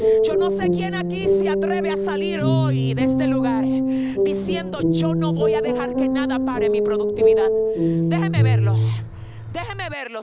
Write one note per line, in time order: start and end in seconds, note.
0.00 0.30 A3
0.31 0.60 G3
0.61 1.20 F3
1.23 2.40 G3
2.40 2.97 C3
2.97 4.15 C4
4.15 4.45 G3
4.46 4.76 F#3
4.79 5.38 E3
5.38 5.64 A3
5.64 5.94 B3
5.94 6.53 C4
6.54 7.14 G#3
7.17 7.75 A3
7.75 8.34 E3
8.34 8.94 A2